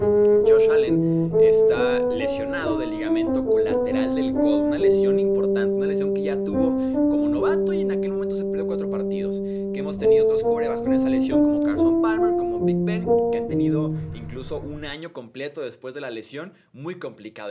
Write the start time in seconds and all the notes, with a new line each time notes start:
0.00 G#3
0.43 A3
0.86 E3
1.31 A3
1.76 B3
2.19 C#4
2.65 D#4
3.06 E4
3.26 C4
3.46 A3
3.69 B3
3.90 C4
4.35 D4
4.79 G3
6.53 C4
6.94 D4
7.37 G3
10.01 A3
10.42 A#3
10.85 C4
11.31 D4
11.77 E4
12.17 F4
12.59 F3
13.06 A#3
13.49 D#3